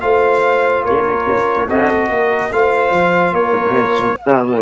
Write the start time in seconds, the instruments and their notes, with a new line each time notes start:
0.00 tuba A3, trombone F4, horn C5, trumpet F5
0.84 tuba A#3, horn A#4, trumpet C#5
1.26 tuba C#4
1.67 tuba C4, trombone F#4, horn A4, trumpet D#5
2.09 tuba A#3, horn A#4
2.51 tuba A3, trombone F4, horn C5, trumpet F5
2.90 tuba F3
3.32 tuba A#3, horn A#4, trumpet C#5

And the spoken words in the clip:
Tiene que esperar el resultado